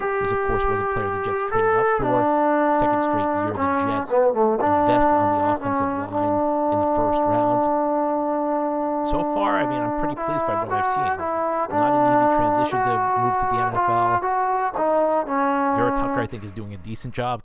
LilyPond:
\new Staff \with { instrumentName = "trombone" } { \time 4/4 \tempo 4 = 118 g'2. a'4 | d'2. cis'4 | b8 a8 d'2 cis'4 | d'1~ |
d'1 | e'4 fis'4 e'4 d'4~ | d'4 fis'2 f'4 | fis'4 dis'4 cis'2 | }